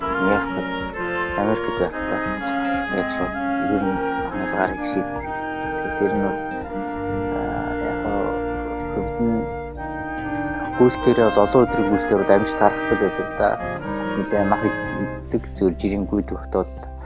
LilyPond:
<<
  \new Staff \with { instrumentName = "flute" } { \time 4/4 \tempo 4 = 126 ais'2 c''4 cis''4 | dis''4 f''4 dis''4 f''4 | g''4 gis''2 g''4~ | g''2 f''2~ |
f''1~ | f''8 g''2. f''8~ | f''4. dis''2~ dis''8~ | dis''4 cis''4 c''2 | }
  \new Staff \with { instrumentName = "oboe" } { \time 4/4 f'4 ais'4 a'4 ais'4 | gis'1 | ais'4 gis'4 ais'2~ | ais'1~ |
ais'1~ | ais'2~ ais'8 c''4.~ | c''8 ais'8 gis'8 g'2~ g'8~ | g'8 gis'8 ais'4 gis'2 | }
  \new Staff \with { instrumentName = "clarinet" } { \time 4/4 cis'2 f'2 | dis'4 cis'4 c'4 cis'4~ | cis'4 dis'4 ais4 dis'4~ | dis'2 d'2~ |
d'1~ | d'8 dis'2.~ dis'8~ | dis'8 d'4 dis'2~ dis'8 | ais4 dis'2. | }
  \new Staff \with { instrumentName = "bassoon" } { \time 4/4 ais4 fis4 f4 ais4 | c'4 cis'4 gis4 cis'4 | ais4 c'4 d'4 dis'4 | dis2 ais2~ |
ais1~ | ais8 dis'4 d'4 c'8 ais8 gis8~ | gis8 ais4 dis2~ dis8~ | dis8 f8 g4 gis2 | }
>>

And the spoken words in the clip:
Нью-Йоркт Америкт байхдаа яг шууд ер нь манаас гарыг шийдсэн. Тэгээд тэр нь бол яг нь гүйлтээрээ бол олон өдрийн гүйлтээр бол амжилт гаргацсан байсан л да. Нилээ мах иддэг зөв жирийн гүйд өгт бол